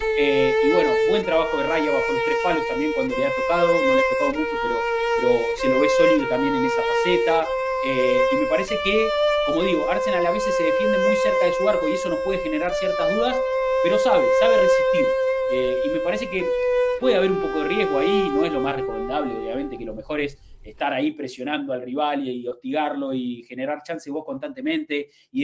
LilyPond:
\new Staff \with { instrumentName = "violin" } { \time 4/4 \tempo 4 = 97 a'2 ais'2~ | ais'4 c''2 ais'4~ | ais'4 c''4 ais'2 | c''2 d''4. c''8~ |
c''1~ | c''8 d''4 c''2~ c''8~ | c''2~ c''8 b'4 g'8~ | g'1 | }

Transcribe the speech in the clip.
Eh, y bueno, buen trabajo de Raya bajo los tres palos también cuando le ha tocado. No le ha tocado mucho, pero, pero se lo ve sólido también en esa faceta. Eh, y me parece que como digo, Arsenal a veces se defiende muy cerca de su arco y eso nos puede generar ciertas dudas, pero sabe, sabe resistir. Eh, y me parece que puede haber un poco de riesgo ahí, no es lo más recomendable, obviamente, que lo mejor es estar ahí presionando al rival y, hostigarlo y generar chances vos constantemente y